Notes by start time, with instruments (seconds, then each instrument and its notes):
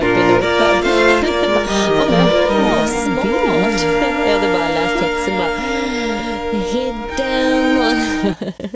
0.00 cello A#2, viola D4, violin F4 A#4
0.39 cello A#3, viola F4, violin A#4 D5
0.82 cello A3, violin C5 F5
1.24 cello A#3, violin A#4 D5
1.45 cello G#3
1.66 cello G3, viola G4, violin D#5
1.88 cello D#3
2.08 cello F3, viola G#4, violin D5
2.30 cello A#3, viola F4
2.48 cello G3, viola D#4, violin D#5
2.70 cello D#3
2.91 cello A#3, viola D4, violin F5
7.08 cello D#4, viola D#4, violin G5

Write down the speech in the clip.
upp i Notepad. bara, Nej, Åh, en smart! Jag hade bara läst texten bara, hidden.